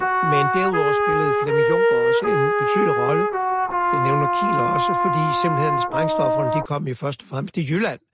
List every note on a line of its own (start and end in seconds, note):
0.00 0.73 F#4
0.73 1.47 G#4
1.47 2.22 A#4
2.23 3.32 G#4
3.32 3.69 F#4
3.70 5.90 F4
5.90 6.64 D#4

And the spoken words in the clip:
Men derudover spillede Flemming Juncker også en betydelig rolle. Det nævner Kiel også, fordi simpelthen sprængstofferne, de kom i først og fremmest i Jylland.